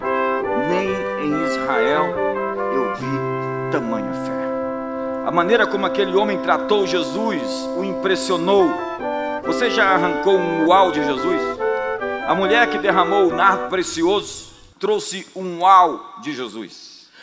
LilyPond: <<
  \new Staff \with { instrumentName = "trumpet" } { \time 4/4 \tempo 4 = 140 c''4 d''2 e''4 | f''8 e''8 d''8 c''8 d''4 c''4~ | c''4 g''2.~ | g''1~ |
g''1 | a''4 g''4 e''4 fis''4 | g''4 fis''4 e''4 fis''4 | g''4 fis''4 e''4 d''4 | }
  \new Staff \with { instrumentName = "horn" } { \time 4/4 g'4. a'8 b'4 c''4~ | c''2 b'4 g'4~ | g'4 c''2.~ | c''1~ |
c''1~ | c''4 d''4 c''8 b'8 a'4 | b'4 a'4 g'4 c''4 | d''8 e''8 d''8 a'8 b'2 | }
  \new Staff \with { instrumentName = "trombone" } { \time 4/4 e'4 d'4 g'2 | a'4 d'8 e'8 f'4 e'4~ | e'1~ | e'1~ |
e'1 | f'8 e'8 d'4 g'4 d'4~ | d'4 c'8 d'8 e'4 a'4 | g'8 e'8 fis'4 g'4 fis'4 | }
  \new Staff \with { instrumentName = "tuba" } { \time 4/4 c'4 b4 g4 c'4 | a8 f8 g2 c4~ | c4 c'2.~ | c'1~ |
c'1 | f'4 b4 c'4 d'4 | g4 a8 b8 c'8 b8 a4 | b8 cis'8 d'4 e'4 b4 | }
>>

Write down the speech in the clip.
Nem em Israel eu vi tamanha fé. A maneira como aquele homem tratou Jesus o impressionou. Você já arrancou um uau de Jesus? A mulher que derramou o nardo precioso trouxe um uau de Jesus.